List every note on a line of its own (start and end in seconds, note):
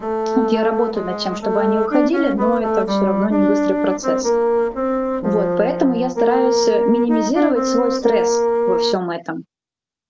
0.00 0.93 A3
0.93 1.41 G#3
1.41 1.88 A3
1.90 2.11 D4
2.11 2.35 C#4
2.37 2.61 B3
2.62 2.85 A3
2.86 3.29 G3
3.29 4.00 D4
4.02 4.23 C4
4.23 4.70 A#3
4.74 5.21 C4
5.22 6.14 F3
6.14 7.08 A#3
7.08 7.31 D#4
7.34 7.54 D4
7.54 8.01 C4
8.03 8.95 A#3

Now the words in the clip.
Вот я работаю над тем, чтобы они уходили, но это все равно не быстрый процесс. Вот, поэтому я стараюсь минимизировать свой стресс во всем этом.